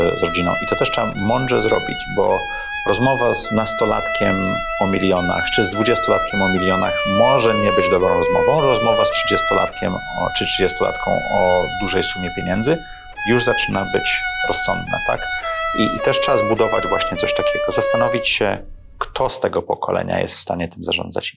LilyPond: \new Staff \with { instrumentName = "violin" } { \time 4/4 \tempo 4 = 105 e''2 fis''2 | gis''2 e''2~ | e''4 fis''4 e''4 fis''8 e''8 | d''4 cis''4 b'4 d''4 |
e''4 fis''2.~ | fis''2. gis''4 | fis''2 gis''8 fis''8 e''4 | cis''4 e''4 d''4 cis''4 | }